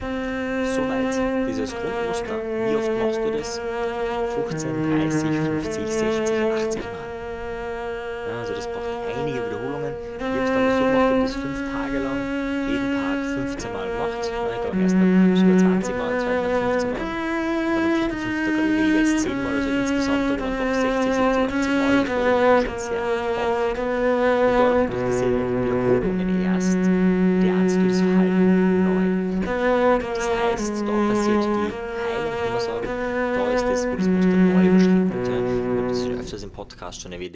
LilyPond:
\new Staff \with { instrumentName = "cello" } { \time 4/4 \tempo 4 = 53 c'4. ais8 a4 ais4 | dis4 a4 ais2~ | ais4 c'4 cis'2 | ais4 fis4 b4 e'4 |
dis'4 cis'4 c'4 cis'8 b8 | ais4 b4 b,4 fis4~ | fis2 b8 ais8 gis4 | ais4 b4 fis4 b,4 | }